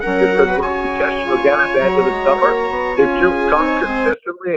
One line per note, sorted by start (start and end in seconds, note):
0.00 0.59 F#3
0.00 0.32 C#4
0.00 0.46 A#4
0.00 0.59 F#5
0.32 1.20 F#4
0.46 0.61 B4
0.59 1.77 C#3
0.59 3.26 C#5
0.59 1.79 G#5
1.21 1.80 F4
1.80 2.09 F#3
1.80 2.94 F#4
1.80 2.96 A#5
2.09 2.39 G#3
2.40 2.69 A#3
2.69 2.98 B3
2.94 3.56 C#4
2.94 3.53 F4
2.94 4.13 G#5
3.26 3.56 G#4
3.54 3.83 C4
3.54 3.84 D#4
3.54 3.83 C#5
3.83 4.12 G#3
3.83 4.13 C4
3.83 4.12 C5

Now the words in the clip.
is because when we test you again at the end of the summer, if you've come consistently